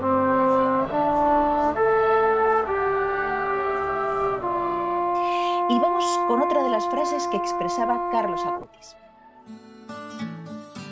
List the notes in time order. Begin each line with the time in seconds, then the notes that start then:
0.00 C4
0.89 D4
1.76 A4
2.66 G4
4.41 F4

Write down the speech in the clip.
Y vamos con otra de las frases que expresaba Carlos Acutis.